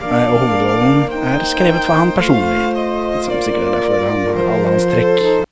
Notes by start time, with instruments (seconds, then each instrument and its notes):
0.00 double bass A#3, saxophone D4, viola D5, violin F5
1.07 saxophone D#4, viola C5, violin G5
2.17 double bass A3, saxophone F4, violin F5
2.74 violin D#5
3.25 double bass A#3, violin D5
3.82 viola A#4
4.34 double bass F3, violin C5
4.91 viola A4
5.19 saxophone D#4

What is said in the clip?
Eh, Og hovedrollen er skrevet for han personlig. Som sikkert er derfor han har alle hans trekk.